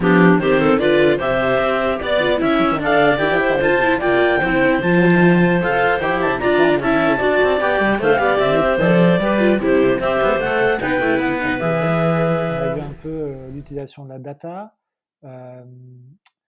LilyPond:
<<
  \new Staff \with { instrumentName = "clarinet" } { \time 4/4 \tempo 4 = 150 g'4 c''4 d''4 e''4~ | e''4 d''4 e''4 f''4 | g''4 a''4 g''2 | a''2 f''4 g''8 a''8 |
ais''4 a''2 g''4 | f''4 e''4 d''2 | c''4 e''4 fis''4 g''4 | fis''4 e''2. | }
  \new Staff \with { instrumentName = "clarinet" } { \time 4/4 d'4 g'8 a'8 b'4 c''4~ | c''4 d''4 e''4 d''4~ | d''8 c''4. d''4 c''4~ | c''1 |
d''4 e''4 d''2 | c''8 d''4 c''4. b'4 | g'4 c''2 b'4~ | b'1 | }
  \new Staff \with { instrumentName = "viola" } { \time 4/4 b4 c'4 f'4 g'4~ | g'4. f'8 e'4 a'4 | g'4 f'8 e'8 f'4 e'4 | f'2 a'4 g'4 |
f'4 e'4 fis'4 g'4 | a'8 g'4. a'4 g'8 f'8 | e'4 g'4 a'4 dis'8 e'8~ | e'8 dis'8 gis'2. | }
  \new Staff \with { instrumentName = "cello" } { \time 4/4 f4 dis4 d4 c4 | c'4 b4 cis'4 d'4 | e'4 f'4 ais4 c'4 | f2 f'4 e'4 |
d'4 cis'4 d'8 c'8 b8 g8 | a8 b8 c'4 f4 g4 | c4 c'8 b8 a4 b8 a8 | b4 e2. | }
>>